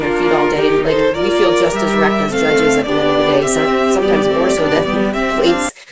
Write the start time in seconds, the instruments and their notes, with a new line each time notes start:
0.00 cello A#3, viola D4, violin F4 A#4
0.56 cello D#3, viola D#4, violin G4
0.86 violin A4 C5
1.13 cello A#3, viola F4, violin A#4 D5
1.70 cello G3, viola G4, violin E5
2.28 cello A3, viola C4, violin A4 F5
2.82 cello B3, viola D4, violin G4 D5
3.41 cello C4, viola C4, violin E5
4.00 cello G3, viola B3, violin D5
4.26 cello A3, viola C4
4.58 cello B3, viola D4
4.84 cello G3, viola B3
5.13 viola C4, cello C4, violin E5
5.44 viola D4, violin F5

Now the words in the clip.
your feet all day. And like we feel just as wrecked as judges at the end of the day, so, sometimes more so than the athletes,